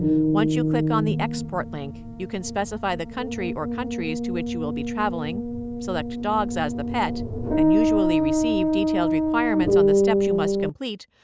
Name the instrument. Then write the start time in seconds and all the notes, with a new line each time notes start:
tuba
0.00 D#3
1.07 A#3
7.50 D#4
9.66 G3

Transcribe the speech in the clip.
Once you click on the export link, you can specify the country or countries to which you will be traveling, select dogs as the pet, and usually receive detailed requirements on the steps you must complete